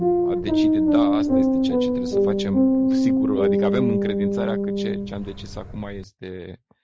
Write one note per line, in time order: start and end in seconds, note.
0.00 0.42 F4
0.47 0.86 D#4
0.86 1.27 D4
1.29 1.70 C4
1.70 2.11 B3
2.11 2.53 G3
2.53 3.36 C4
3.36 5.03 G3